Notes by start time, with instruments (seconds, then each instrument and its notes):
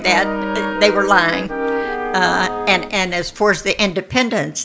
0.00 bassoon G3, clarinet D#4, oboe A#4, flute D#5
0.37 flute C#5
0.74 bassoon G#3, flute B4
1.10 oboe G#4
1.47 bassoon D#3, clarinet C#4, oboe G4, flute A#4
1.83 clarinet B3, flute G#4
2.20 bassoon G#2, oboe D#4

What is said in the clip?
that uh, they were lying. Uh, and and as far as the independence,